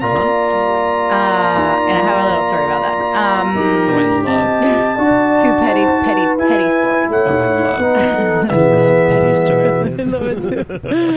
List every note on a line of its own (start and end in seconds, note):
0.00 3.54 A#3
0.00 3.54 F4
0.00 3.53 D5
0.00 4.24 A#5
3.53 3.89 D#4
3.53 4.96 G4
3.53 4.23 A#4
3.89 4.25 D4
4.25 4.96 C4
4.25 4.96 D#5
4.25 6.37 A5
4.96 5.67 D4
4.96 6.38 F#4
4.96 5.65 D5
5.65 6.37 D#4
5.65 6.01 C5
6.02 7.08 B4
6.37 7.08 E4
6.37 7.79 E4
6.37 7.09 G#5
7.08 7.77 A3
7.08 7.77 C#5
7.08 8.48 F#5
7.77 8.48 B3
7.77 8.47 D#4
7.77 8.12 B4
8.14 8.49 A4
8.47 9.92 E3
8.47 9.88 B3
8.47 9.90 G#4
8.47 9.89 E5